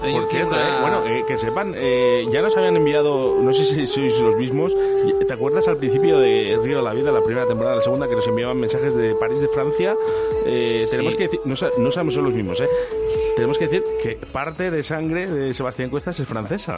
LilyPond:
\new Staff \with { instrumentName = "horn" } { \time 4/4 \tempo 4 = 135 a'1 | b'4 a'2 g'4~ | g'8 fis'16 gis'16 a'4 g'2 | a'4 g'4. a'8 ais'8 a'8~ |
a'8 b'8 cis''4 b'4 a'4~ | a'1~ | a'2 b'4 fis'4 | b'4 a'2. | }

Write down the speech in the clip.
hay Por cierto, una- eh, bueno, que sepan, ya nos habían enviado, no sé si sois los mismos, ¿te acuerdas al principio de Río de la Vida, la primera temporada, la segunda, que nos enviaban mensajes de París, de Francia? Eh, Sí. Tenemos que decir, no, no sabemos son los mismos, ¿eh? Tenemos que decir que parte de sangre de Sebastián Cuestas es francesa.